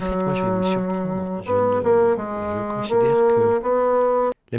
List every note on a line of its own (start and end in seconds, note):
0.00 1.43 F#3
1.45 1.81 B3
1.83 2.16 A#3
2.16 2.88 G#3
2.88 3.61 A#3
3.61 4.32 B3